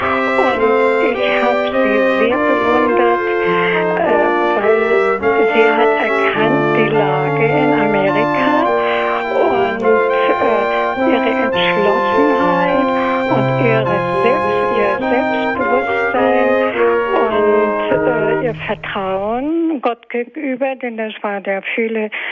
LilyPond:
<<
  \new Staff \with { instrumentName = "trumpet" } { \time 4/4 \tempo 4 = 104 e''4 f''4 g''4 dis''4 | d''4 c''2 d''4 | e''4 f''4 e''4 d''4 | f''2 a''4 g''4~ |
g''4 f''8 g''2~ g''8 | a''2 g''2 | gis''2 g''4 f''4 | dis''4 cis''4 c''4 ais'4 | }
  \new Staff \with { instrumentName = "horn" } { \time 4/4 c''2 d''4 c''4 | ais'4. a'4. f'4 | ais'4 a'4. g'8 f'4 | a'2 d''2 |
g'4 c''4 d''4 c''4~ | c''1~ | c''2~ c''8 ais'8 gis'8 ais'8 | c''4 f'8 g'8 gis'4. g'8 | }
  \new Staff \with { instrumentName = "trombone" } { \time 4/4 g'4 c'4 g'2 | f'2~ f'8 dis'8 d'4 | g'4 cis'8 d'4 cis'8 a4 | d'8 cis'8 d'4 f'2 |
e'4 f'2 e'4 | f'2. e'4 | f'2 dis'4 f'8 g'8 | gis'4 ais'4 dis'2 | }
  \new Staff \with { instrumentName = "tuba" } { \time 4/4 c'4 a4 b4 c'4 | d'8 dis'8 f'4 f4 ais4 | a8 g8 a2 d4~ | d4 d'4. c'8 ais4~ |
ais8 g8 a4 ais4 c'4 | f8 g8 a8 f8 c'4 c4 | f8 g8 gis8 ais8 c'4 cis'4 | c'4 ais4 gis4 dis4 | }
>>